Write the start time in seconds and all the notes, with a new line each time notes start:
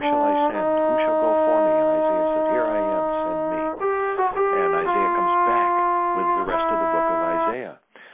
0.00 D4
0.53 D#4
3.80 G4
4.17 F#4
4.35 G4
4.85 F4
6.49 E4